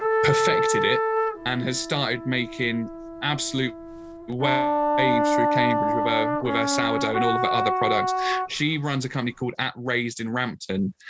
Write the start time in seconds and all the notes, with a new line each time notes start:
0.00 A4
1.34 E4
4.39 D4
6.46 C#4
7.13 F#4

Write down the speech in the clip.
perfected it and has started making absolute waves through Cambridge with her with her sourdough and all of her other products. She runs a company called At Raised in Rampton,